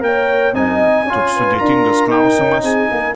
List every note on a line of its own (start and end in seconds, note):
0.00 0.52 A#3
0.00 0.52 A#4
0.00 0.55 C#5
0.00 0.54 G5
0.52 1.03 C4
0.52 1.06 D#4
0.52 1.06 D#5
0.52 1.57 G#5
1.03 1.55 C#4
1.03 2.10 F4
1.03 1.32 C#5
1.35 1.58 B4
1.57 2.06 D4
1.57 2.62 A#4
1.57 2.09 A#5
2.06 2.32 D#4
2.06 3.14 D#4
2.06 2.62 G5
2.38 2.62 C#4
2.62 2.88 C4
2.62 2.89 G#4
2.62 3.15 G#5
2.91 3.15 A#3
2.91 3.15 A#4